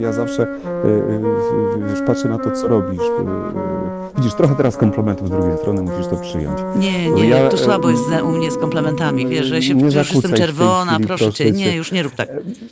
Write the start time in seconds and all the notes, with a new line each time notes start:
0.00 C#4
0.63 F3
1.21 A#3
1.78 C#4
2.36 C4
2.97 A#3
3.24 G#3
3.53 F#3
4.13 G#3
4.70 C#3
5.27 D#3
5.85 F3
6.46 F#3
7.03 A#3
7.62 B3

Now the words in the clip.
Ja zawsze, y, y, wiesz, patrzę na to, co robisz. Y, y, Widzisz, trochę teraz komplementów z drugiej strony musisz to przyjąć. Nie, nie, ja, to słabo jest u mnie z komplementami, wiesz, że ja się nie zakłócaj jestem czerwona, chwili, proszę cię, nie, już nie rób tak.